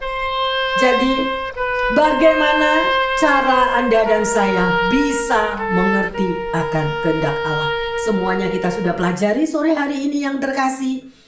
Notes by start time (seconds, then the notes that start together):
0.00 C5
1.56 B4
2.02 C5
4.04 A#4
5.58 A4
6.13 A#4